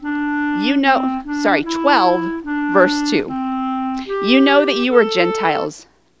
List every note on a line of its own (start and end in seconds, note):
0.00 0.81 D4
0.81 1.22 C4
1.24 1.62 D4
1.62 2.42 E4
2.42 3.23 D4
3.25 4.06 C4
4.06 4.87 G4
4.88 5.68 A4